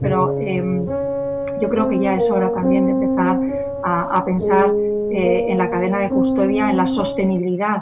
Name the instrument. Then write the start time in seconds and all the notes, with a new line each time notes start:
tuba
0.00 C#3
0.87 C#4
1.76 C4
2.17 A#3
2.62 C4
3.47 C#4
4.40 G#3
5.22 A#3
6.09 C4
6.96 C#4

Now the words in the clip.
pero yo creo que ya es hora también de empezar a, pensar eh, en la cadena de custodia, en la sostenibilidad